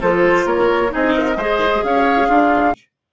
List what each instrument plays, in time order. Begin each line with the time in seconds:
0.00 bassoon F3, clarinet F4, oboe A4, flute C5
0.45 bassoon A#3, oboe A#4, flute C#5
0.88 bassoon C4, clarinet D#4, oboe G#4, flute D#5
1.13 oboe A#4
1.36 bassoon G#3, clarinet G#4, oboe C5
1.83 bassoon C#4, oboe C#5, flute F5
2.28 bassoon D4, oboe F4